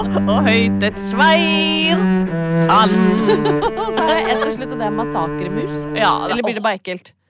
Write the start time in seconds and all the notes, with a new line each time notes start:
0.00 G2
0.93 G3
1.81 F#3
2.29 E3
2.73 F#3
3.18 D3
3.65 A3
4.55 D3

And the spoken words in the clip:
og høyt et sveir. Sann. Og så er det ett til slutt, og det er Massakremus. Ja, Eller blir det bare ekkelt?